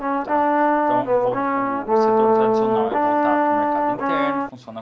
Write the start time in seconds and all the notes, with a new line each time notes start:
0.00 C#4
0.28 D4
1.05 B3
1.33 C#4
1.85 A3
2.92 D4
3.99 C#4